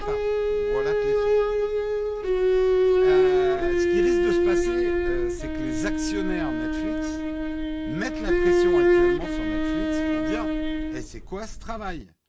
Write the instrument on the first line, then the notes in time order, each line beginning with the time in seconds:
viola
0.00 G#4
2.23 F#4
3.59 F4
5.38 D#4
8.28 F4
9.22 D#4